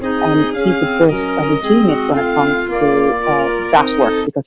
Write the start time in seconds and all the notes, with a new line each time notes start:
0.00 C4 D#4 G#4 D#5
0.53 C#4 F5
0.78 C4
1.07 F#3 C#4 A#4 D#5
1.60 G#3 C4 G#4
1.87 F#4
2.13 A3 F4 F5
2.67 A#3 D5
3.20 F4 A#4
3.75 C4 D#4 D#5
4.00 A4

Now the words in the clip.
Um, he's a bit of a genius when it comes to uh, that work because